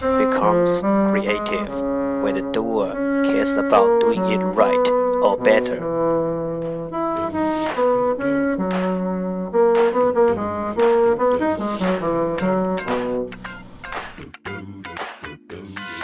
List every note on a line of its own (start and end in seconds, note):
0.01 0.41 C4
0.41 0.81 F3
0.81 1.22 G3
1.26 1.66 G#3
1.66 2.90 C#3
2.91 3.74 C#4
3.74 4.14 A#3
4.14 4.55 F#3
4.55 5.36 B3
5.36 5.77 B2
5.77 6.90 E3
6.90 7.32 E4
7.32 7.73 D#4
7.74 8.15 B3
8.18 8.57 C#4
8.57 9.50 F#3
9.52 9.92 A#3
9.92 10.12 B3
10.14 10.35 A#3
10.35 10.75 G#3
10.75 11.16 A#3
11.17 11.38 B3
11.39 11.58 D#4
11.58 11.79 G#3
11.79 11.99 F#3
12.00 12.39 E3
12.39 12.81 F#3
12.84 13.26 B2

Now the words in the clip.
becomes creative when the doer cares about doing it right or better.